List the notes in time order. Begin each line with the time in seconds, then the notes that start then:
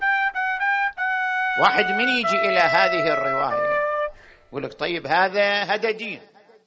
0.00 G5
0.33 F#5
0.59 G5
0.96 F#5
2.22 E5
3.49 D5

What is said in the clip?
واحد من يجي إلى هذه الرواية يقول لك طيب هذا هذا دين.